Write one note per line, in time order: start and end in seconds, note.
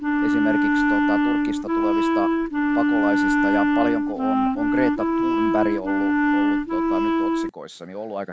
0.00 1.64 D4
1.64 2.48 E4
2.50 4.15 D4
4.15 4.55 C4
4.55 4.96 D4
4.96 5.79 E4
5.82 6.66 D4
6.66 7.49 E4